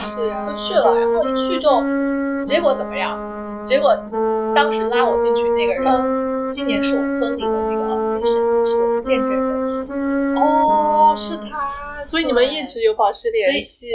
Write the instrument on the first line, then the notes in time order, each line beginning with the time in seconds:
bassoon
0.00 G#3
0.81 A#3
1.20 C4
1.64 C#4
2.46 G#3
4.10 A3
4.91 A#3
5.76 C4
6.55 C#4
7.40 A3
8.20 A#3
9.03 C4
9.87 C#4
10.67 G#3